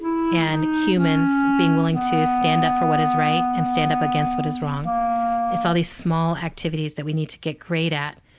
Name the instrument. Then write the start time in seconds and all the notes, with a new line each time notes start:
clarinet
0.00 E4
0.47 D#4
0.94 C#4
1.90 B3
4.81 A#3